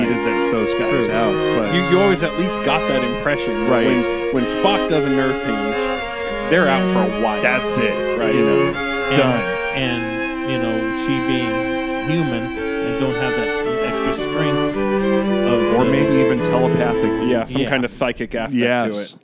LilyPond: <<
  \new Staff \with { instrumentName = "violin" } { \time 4/4 \tempo 4 = 110 ais'4 cis''4 dis''4 f''4 | dis''2 cis''2 | dis''4 f''2. | dis''2. cis''4 |
f''4 g''4 gis''4 g''4~ | g''1 | fis''4 e''4 d''4 b'8 c''8 | d''4 c''4 b'8 a'4. | }
  \new Staff \with { instrumentName = "violin" } { \time 4/4 f'4 ais'4. c''8 cis''4 | c''2 ais'2 | gis'2 cis''2~ | cis''2 c''4 gis'4 |
cis''2 c''2~ | c''2. a'4~ | a'4. g'8 fis'4 g'4 | b'4. a'8 gis'4 e'4 | }
  \new Staff \with { instrumentName = "viola" } { \time 4/4 cis'4 f'4 fis'4 gis'4~ | gis'2 f'2 | dis'4 cis'4 gis'4 ais'4~ | ais'4 gis'4. fis'8 f'4 |
gis'4 ais'4 e'2~ | e'1 | d'4~ d'16 cis'8. d'4. e'8 | f'4 e'4 d'8 c'4. | }
  \new Staff \with { instrumentName = "cello" } { \time 4/4 ais2 dis4 cis4 | gis2 ais2 | c'4 cis'4. c'8 ais8 gis8 | fis4 gis2 cis4 |
cis'8 c'8 ais4 c'2~ | c'2. cis'4 | d'4 a4 d4 g4~ | g8 gis8 a4 e4 a,4 | }
>>